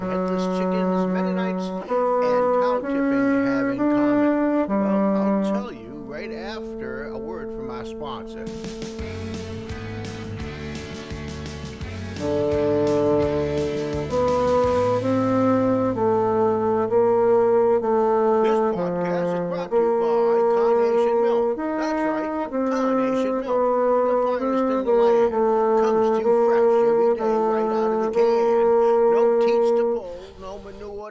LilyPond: \new Staff \with { instrumentName = "bassoon" } { \time 4/4 \tempo 4 = 64 fis2 b4 cis'4 | d'4 g4 a2~ | a1~ | a4 d2 b4 |
c'4 a4 ais4 a4 | f4 ais2 dis'4 | c'4 b4 c'8 ais8 a4 | ais4 a4 ais2 | }